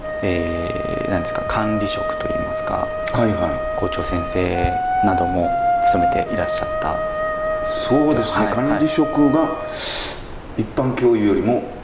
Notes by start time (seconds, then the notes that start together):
0.00 D#5
4.48 F#5
5.39 F5
6.24 D#5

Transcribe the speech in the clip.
えー、なんですか管理職といいますか、はいはい、校長先生なども務めていらっしゃった。そうですね、はい、管理職が一般教諭よりも